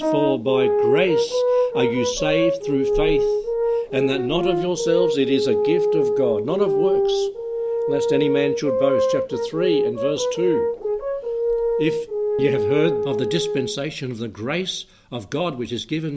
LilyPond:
\new Staff \with { instrumentName = "horn" } { \time 4/4 \tempo 4 = 139 dis'4 gis'4. ais'8 b'4 | ais'8 b'8 cis''4 gis'2 | ais'4 gis'8 fis'8 f'4 ais'4 | gis'2. g'4~ |
g'4 ais'2. | c''4. ais'8 gis'4 cis''8 b'8 | ais'4 gis'8 cis''8 ais'2 | gis'1 | }